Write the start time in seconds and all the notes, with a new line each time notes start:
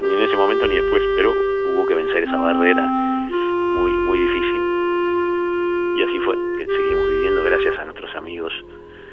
0.00 G4
2.22 C4
3.29 F4
6.65 G4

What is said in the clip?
ni en ese momento ni después, pero hubo que vencer esa barrera muy, muy difícil. Y así fue que seguimos viviendo gracias a nuestros amigos